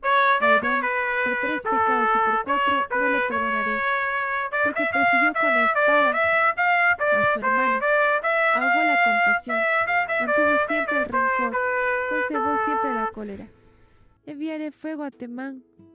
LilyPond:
\new Staff \with { instrumentName = "trumpet" } { \time 4/4 \tempo 4 = 146 cis''4 d''8 cis''8 b'2 | a'2 cis''4 b'4 | cis''2. d''8 e''8 | f''4 e''4 d''4 e''4 |
f''4 d''4 c''4 d''4 | e''4 f''2 e''4 | f''8 e''8 d''4 e''8 d''8 c''4 | b'2 a'2 | }